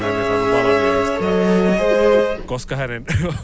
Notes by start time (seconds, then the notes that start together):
0.00 C#4 G#4 C#5 E5
1.14 F#3 A4
1.21 D#5
1.77 G#3 G#4 C5